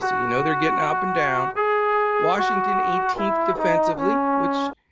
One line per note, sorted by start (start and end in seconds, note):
0.01 1.55 F#4
1.55 2.34 G#4
2.37 3.16 F#4
3.17 3.57 E4
3.57 3.97 D#4
3.97 4.73 C#4